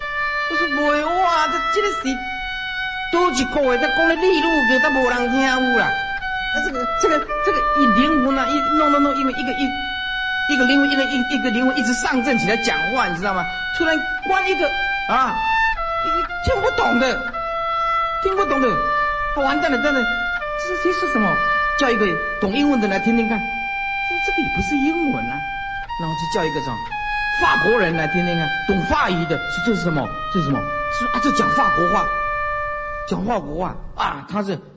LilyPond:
\new Staff \with { instrumentName = "oboe" } { \time 4/4 \tempo 4 = 58 d''4 e''4 fis''4. g''8 | a''4 g''4 fis''8 e''8 d''4 | e''4 fis''2~ fis''8. g''16~ | g''8. fis''4 g''4 a''8 e''8 f''16~ |
f''8. e''4 d''4 f''4 d''16~ | d''4.~ d''16 g''2~ g''16~ | g''4 ais''4 gis''4 g''4 | f''4 dis''8 d''2~ d''8 | }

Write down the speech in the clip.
我说没有哇，这这个是。多一个月，他讲的利禄给他无人听有啦。那这个、这个、这个一灵魂啊，一弄弄弄，因为一个一一个灵魂，一个一一个灵魂一直上阵起来讲话，你知道吗？突然关一个啊，一个听不懂的，听不懂的，他完蛋了，真的，这这是什么？叫一个懂英文的来听听看，这这个也不是英文啊。然后就叫一个什么法国人来听听看，懂法语的，说这是什么？这是什么？说啊，这讲法国话，讲华国话啊，他是